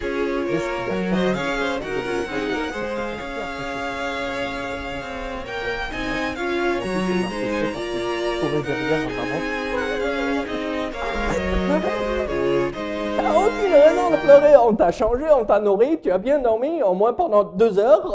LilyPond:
<<
  \new Staff \with { instrumentName = "violin" } { \time 4/4 \tempo 4 = 132 cis''2~ cis''8 dis''8 f''4 | fis''2~ fis''8 f''4.~ | f''1 | g''4 gis''4 f''4 ais''4~ |
ais''8 gis''16 ais''2~ ais''16 fis''4 | gis''4. fis''8 f''4 dis''4 | f''4 dis''2 cis''4 | dis''4 f''2 g''4 | }
  \new Staff \with { instrumentName = "violin" } { \time 4/4 gis'4 ais'4. c''8 cis''8 c''8 | ais'4 gis'8 ais'8 c''4 cis''4~ | cis''1~ | cis''4 dis''4 cis''2 |
c''4 d''2 ais'4 | gis'1 | cis''2 c''4 gis'4 | c''2 ais'2 | }
  \new Staff \with { instrumentName = "viola" } { \time 4/4 f'2 fis'4 gis'4 | fis'8 f'8 dis'4 gis'2~ | gis'1 | ais'4 dis'4 f'4 fis'8 f'8 |
dis'4 f'2 dis'4~ | dis'2 cis'4 dis'4 | ais'2 gis'8 fis'8 f'4 | dis'2 d'4 ais4 | }
  \new Staff \with { instrumentName = "cello" } { \time 4/4 cis'4 ais4 fis4 cis'4 | dis'8 cis'8 c'8 ais8 gis4 cis'4~ | cis'2. c'4 | ais4 c'4 cis'4 fis4 |
gis4 ais2 dis'4 | c'2 cis'4 c'4 | ais8 gis8 fis4 gis4 cis4 | gis2 ais4 dis4 | }
>>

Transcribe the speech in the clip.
Juste il y a quelques minutes de ça, je vous ai posé cette question. Qui a péché ce matin? Moi, j'ai levé la main parce qu'il faut être honnête. Mon fils m'a frustré parce qu'il courait derrière à maman. Arrête de pleurer Tu n'as aucune raison de pleurer. On t'a changé, on t'a nourri, tu as bien dormi, au moins pendant deux heures